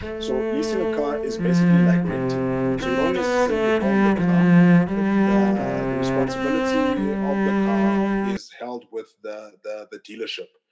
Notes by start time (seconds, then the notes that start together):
0.01 A3
1.38 F3
2.08 C3
2.81 C4
3.15 B3
3.49 A3
3.81 G3
4.18 F3
4.87 G3
5.58 C3
6.27 C4
6.96 G3